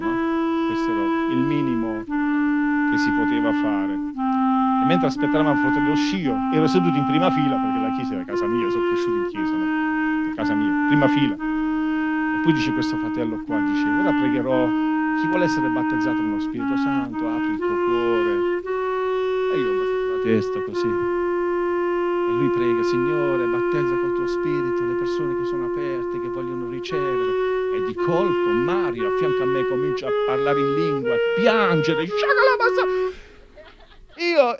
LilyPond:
\new Staff \with { instrumentName = "clarinet" } { \time 4/4 \tempo 4 = 58 e'2 d'2 | c'4 d'4 c'2 | f'4 dis'4 d'4 dis'4~ | dis'4 d'4 dis'2 |
cis'8 dis'8 f'4 fis'2 | f'1~ | f'2 fis'4 f'4 | fis'4 gis'4 ais'4 gis'8 fis'8 | }